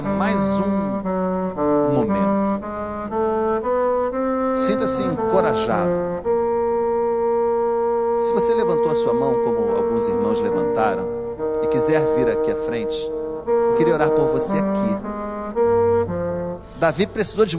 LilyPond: \new Staff \with { instrumentName = "bassoon" } { \time 4/4 \tempo 4 = 116 g2 fis4 d4 | g4 gis4 a4 b4 | c'2 a4 f4 | ais1~ |
ais1~ | ais2 dis2~ | dis2 ais4 dis4 | g4 gis4 ais4 f4 | }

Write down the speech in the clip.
mais um momento. Sinta-se encorajado. Se você levantou a sua mão, como alguns irmãos levantaram, e quiser vir aqui à frente, eu queria orar por você aqui. Davi precisou de